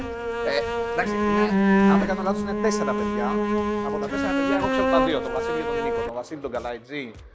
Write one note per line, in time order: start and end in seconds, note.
0.00 1.02 A#3
1.04 1.49 G#3
1.49 2.00 G3
2.06 4.09 G#3
4.10 4.60 C#4
4.60 5.10 C4
5.10 6.09 A#3